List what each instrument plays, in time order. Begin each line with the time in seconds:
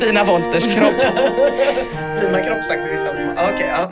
0.00 double bass A#3, horn F4, viola D5, clarinet A#5
1.92 double bass D#3, horn D#4, viola A#4, clarinet G5
2.65 horn F4
2.86 double bass D#4, horn G4
3.14 double bass D4, horn F4
3.35 double bass C4, horn D#4, viola C5, clarinet A5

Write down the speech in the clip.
Stina Wolters kropp. Blir man kroppsaktivist automatiskt? Ah, okay, ja.